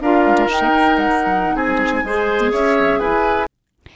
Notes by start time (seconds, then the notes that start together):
0.00 D4 F4 A#4 F5
0.47 D#4 G5
0.98 F#5
1.55 C4 G#4 G#5
2.04 G#3 G#4 C5
2.51 C#4 C#5 E5
2.99 E4 B4 G#5